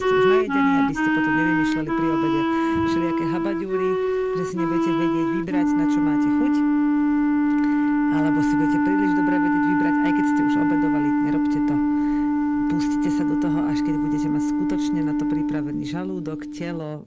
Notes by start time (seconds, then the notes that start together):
0.00 F#4
0.45 C#4
0.93 D#4
1.85 E4
3.65 F#4
4.54 E4
5.47 D4